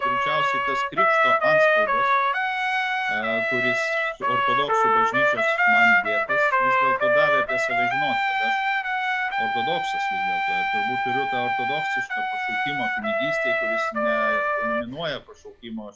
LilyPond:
\new Staff \with { instrumentName = "trumpet" } { \time 4/4 \tempo 4 = 129 cis''2 e''4 dis''4 | cis''4 fis''2 e''4~ | e''4 cis''4 a'4 d''8 e''8 | f''4 e''8 d''8 c''4 d''4 |
e''8 f''8 g''2 fis''4 | g''1~ | g''2 fis''2 | e''2 d''2 | }